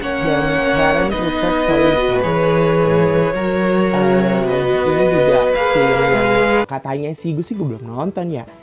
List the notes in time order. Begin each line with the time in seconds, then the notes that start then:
0.00 A#3 C#4 C#5 F#5
1.09 B3 D#4 B4 D#5
1.67 E4
1.96 F#4
2.22 E3 G#4 C#5
3.33 F#3 F#4 A#4
4.43 B3 B4 D#5
5.54 A#3 G#4 F5
6.12 G#3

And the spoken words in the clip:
dan Karen Rupert Tolliver. Nah, uh, ini juga film yang katanya sih gue sih gue belum nonton ya.